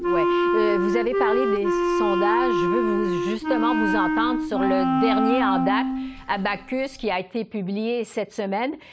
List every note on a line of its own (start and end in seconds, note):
0.00 1.09 F4
1.09 1.60 G4
1.60 3.38 F4
3.41 4.49 D#4
4.49 6.13 C4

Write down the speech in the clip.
Oui. Euh, vous avez parlé des sondages. Je veux justement vous entendre sur le dernier en date, Abacus, qui a été publié cette semaine